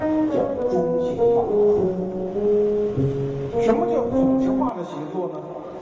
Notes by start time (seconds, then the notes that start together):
0.00 D#4
0.28 C#4
0.57 B3
1.17 A#3
1.47 G#3
1.77 F#3
2.34 G#3
2.96 C#3
3.52 A#3
4.11 C4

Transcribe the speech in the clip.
叫中心化的传播。什么叫组织化的协作呢？